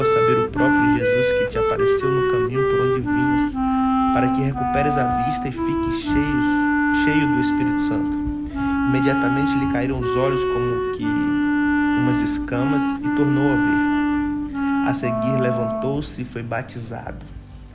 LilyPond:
\new Staff \with { instrumentName = "clarinet" } { \time 4/4 \tempo 4 = 120 a'4 d'4 b'4 a'8 g'8 | fis'4 g'4 d'4 c'4~ | c'4 b2 e'4 | d'1~ |
d'4 cis'2. | fis'2 d'2~ | d'4 cis'4 d'2~ | d'4 cis'4 a2 | }